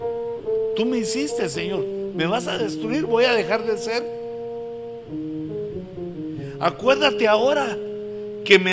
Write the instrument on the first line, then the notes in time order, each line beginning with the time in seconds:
tuba
0.00 A#3
0.44 A3
1.28 A#3
1.52 G#3
1.73 G3
2.13 F3
2.57 D#3
3.02 A#3
5.08 D#3
5.48 G#3
5.73 F#3
5.95 F3
6.14 D#3
6.36 C#3
6.81 G#3